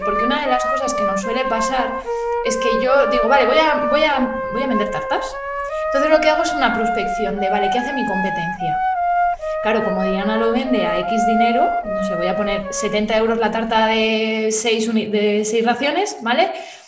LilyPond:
\new Staff \with { instrumentName = "flute" } { \time 4/4 \tempo 4 = 147 d''4 dis''4 d''4 c''4~ | c''4 ais'4 c''4 d''4 | dis''4 d''4 c''2~ | c''4 cis''4 dis''4 f''4~ |
f''2 fis''4 gis''4~ | gis''4 fis''4 f''4 dis''4~ | dis''4 cis''4 dis''4 f''4~ | f''4 dis''2 cis''4 | }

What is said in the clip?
Porque una de las cosas que nos suele pasar es que yo digo, vale, voy a, voy a, voy a vender tartas. Entonces lo que hago es una prospección de, vale, ¿qué hace mi competencia? Claro, como Diana lo vende a X dinero, no sé, voy a poner 70 euros la tarta de 6, de raciones, ¿vale?